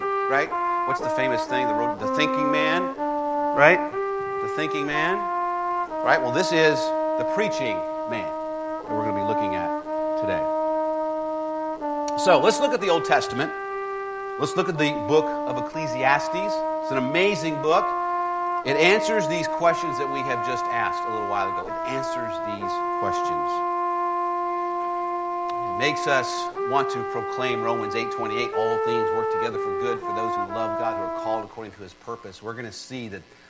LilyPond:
\new Staff \with { instrumentName = "trombone" } { \time 4/4 \tempo 4 = 61 g'8 f'8 dis'8 d'8 c'4 d'4 | g'4 f'4 dis'2~ | dis'4 d'4 dis'2 | d'4 g'2 d'4 |
dis'2 f'4 dis'4 | f'2 e'4 f'4~ | f'2. g'4~ | g'4 a'4 g'8 f'8 e'4 | }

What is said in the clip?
right? What's the famous thing? The, the thinking man, right? The thinking man, right? Well, this is the preaching man that we're going to be looking at today. So let's look at the Old Testament. Let's look at the book of Ecclesiastes. It's an amazing book. It answers these questions that we have just asked a little while ago. It answers these questions. It makes us want to proclaim Romans 8:28 all things work together for good for those who love God who are called according to his purpose. We're going to see that